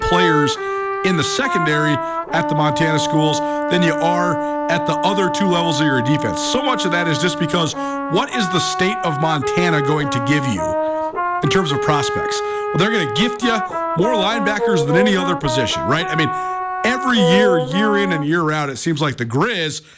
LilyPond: \new Staff \with { instrumentName = "trombone" } { \time 4/4 \tempo 4 = 105 a'4 g'4. f'8 e'4 | d'1~ | d'1~ | d'4. cis'4 fis'4.~ |
fis'8 gis'4 cis'4 dis'4 f'8 | g'8 gis'2. fis'8 | e'8 dis'8 cis'8 ais8 b8 cis'8 dis'8 e'8 | fis'2 b4 cis'4 | }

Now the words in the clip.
players in the secondary at the Montana schools than you are at the other two levels of your defense. So much of that is just because what is the state of Montana going to give you in terms of prospects? Well, they're going to gift you more linebackers than any other position, right? I mean, every year, year in and year out, it seems like the Grizz